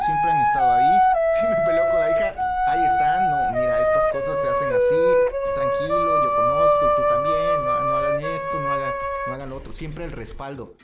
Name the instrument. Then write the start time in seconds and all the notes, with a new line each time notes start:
flute
0.00 G#5
0.58 F#5
1.13 E5
2.35 F#5
3.53 D#5
4.12 C#5
4.70 B4
5.30 C#5
5.88 D5
8.21 C#5